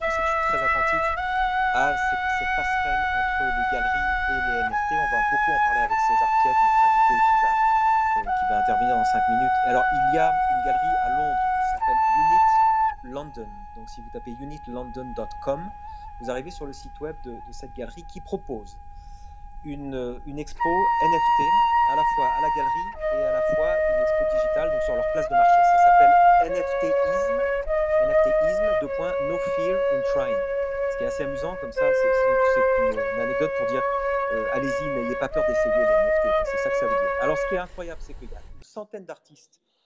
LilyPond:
\new Staff \with { instrumentName = "flute" } { \time 4/4 \tempo 4 = 51 e''4 fis''2. | gis''4 a''2 fis''4~ | fis''2 a''4 gis''4~ | gis''1~ |
gis''4. ais''2 dis''8~ | dis''4. f''4 cis''4 dis''8~ | dis''8 cis''2~ cis''8 c''4 | cis''2 dis''4 cis''4 | }